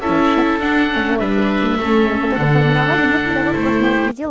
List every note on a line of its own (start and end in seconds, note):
0.00 0.59 C#4
0.00 0.60 E4
0.00 1.18 A4
0.00 0.59 E5
0.59 1.17 D4
0.59 0.90 D4
0.59 1.18 F#5
0.90 1.18 C#4
1.18 1.77 G3
1.18 1.77 D4
1.18 1.77 B4
1.18 2.35 E5
1.78 2.36 A3
1.78 2.37 C#4
1.78 3.81 A4
2.35 2.95 D3
2.35 3.24 D4
2.35 3.52 F#5
2.95 3.54 D4
3.24 4.12 E4
3.52 4.12 A3
3.52 4.11 C5
3.81 4.11 G4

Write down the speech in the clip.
больше. Вот, и вот это формирование, может, педагог просто не разглядел,